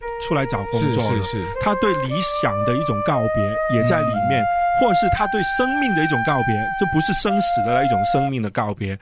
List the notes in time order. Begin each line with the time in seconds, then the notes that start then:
0.00 A#4
1.55 C5
2.09 D5
3.11 D#5
4.13 F5
5.14 G5
7.26 F5